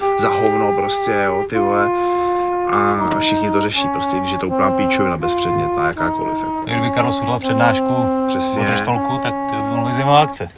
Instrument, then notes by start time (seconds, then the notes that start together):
saxophone
0.00 G4
1.48 F4
2.95 D#4
3.70 C#4
4.46 C4
5.18 F4
5.93 D#4
6.65 C#4
7.38 C4
8.88 C#4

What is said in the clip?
za hovno prostě, jo, ty vole. A všichni to řeší, prostě, když je to úplná píčovina bezpředmětná, jakákoliv. Jako. Tak kdyby Karlo udělal přednášku Přesně. o treštolku, tak to bylo by zajímavá akce.